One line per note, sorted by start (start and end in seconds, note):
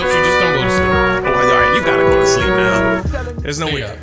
0.00 0.59 B3
0.00 1.80 F#4
0.00 0.91 B4
0.00 0.59 D5
0.60 1.20 F#3
0.60 1.21 C#5
0.91 1.21 A#4
1.21 1.80 B3
1.21 2.40 B4
1.21 1.82 D5
1.80 2.40 E3
1.80 2.41 G4
1.80 3.03 C#5
2.40 3.03 F#3
2.40 2.70 F#4
2.40 3.01 A#4
2.70 3.01 E4